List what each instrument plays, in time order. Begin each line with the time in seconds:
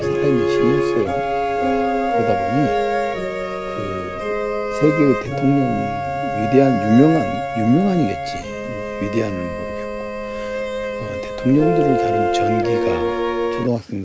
0.00 tuba C#3, viola F4, violin G#4, flute C#5
1.05 tuba C#4, viola G#4, violin C#5, flute F5
1.61 tuba C4
2.10 tuba A#3, viola A#4
2.61 tuba G#3
3.14 tuba F#3, flute D#5
4.19 tuba G#3, viola G#4, violin C5
5.25 tuba C#3, violin C#5, flute F5
8.42 tuba G#3, violin C5, flute D#5
11.57 tuba A3, viola F4, flute F5
12.62 tuba A#3, violin A#4, flute C#5